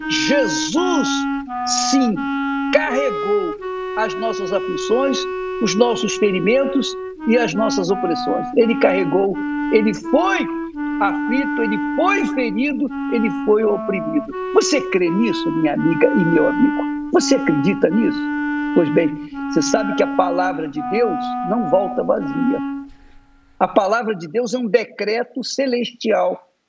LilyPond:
\new Staff \with { instrumentName = "clarinet" } { \time 4/4 \tempo 4 = 84 dis'4 cis'4 b4 cis'4 | gis'4 fis'2.~ | fis'2 dis'8 cis'8 b4 | cis'4 d'4 e'4 d'4~ |
d'2 cis'4 a4 | fis'4 e'4 d'2 | cis'4 d'2 cis'4~ | cis'4 b2 cis'4 | }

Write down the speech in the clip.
Jesus, sim, carregou as nossas aflições, os nossos ferimentos e as nossas opressões. Ele carregou, ele foi aflito, ele foi ferido, ele foi oprimido. Você crê nisso, minha amiga e meu amigo? Você acredita nisso? Pois bem, você sabe que a palavra de Deus não volta vazia. A palavra de Deus é um decreto celestial.